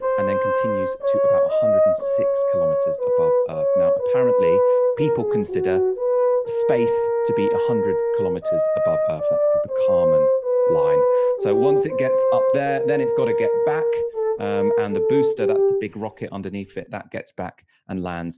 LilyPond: \new Staff \with { instrumentName = "horn" } { \time 4/4 \tempo 4 = 121 c''2 cis''4 dis''4 | cis''2 b'4 cis''4 | b'2 ais'8 gis'8 fis'4 | b'4 ais'2.~ |
ais'4 dis''4. d''4 c''8~ | c''4 b'2 g'4 | c''4. ais'2~ ais'8~ | ais'8 a'8 ais'4 a'4 g'4 | }